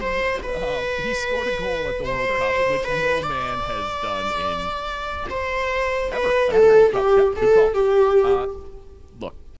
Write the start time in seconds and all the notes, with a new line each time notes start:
0.00 C5
0.42 B4
2.05 C5
2.84 B4
3.22 D5
5.30 C5
6.12 B4
6.51 A4
6.92 G4
7.36 A4
7.73 G4